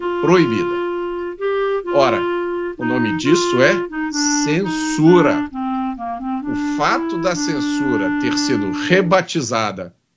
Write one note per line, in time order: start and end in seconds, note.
0.00 1.37 F4
1.38 1.83 G4
1.83 2.74 F4
2.77 3.22 D#4
3.22 3.88 F4
3.88 4.11 D#4
4.11 4.57 D4
4.61 5.02 D#4
5.02 5.48 D4
5.50 5.96 C4
5.96 6.19 A#3
6.19 6.41 C4
6.41 6.86 D4
6.86 7.32 E4
7.32 9.15 D4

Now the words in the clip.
proibida. Ora, o nome disso é censura. O fato da censura ter sido rebatizada